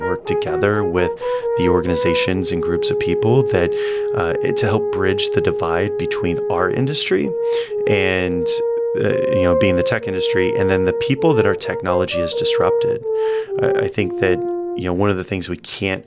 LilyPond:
\new Staff \with { instrumentName = "horn" } { \time 4/4 \tempo 4 = 129 ais'8 gis'8 fis'8 gis'8 ais'8 b'8 ais'4 | b'4 gis'2.~ | gis'1~ | gis'2.~ gis'8 ais'8~ |
ais'8 gis'4 ais'2 c''8~ | c''4. ais'2~ ais'8 | a'4 ais'8 c''8 d''8 ais'4. | a'4 g'4 f'2 | }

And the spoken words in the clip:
work together with the organizations and groups of people that uh, to help bridge the divide between our industry and uh, you know being the tech industry and then the people that our technology has disrupted. I think that you know, one of the things we can't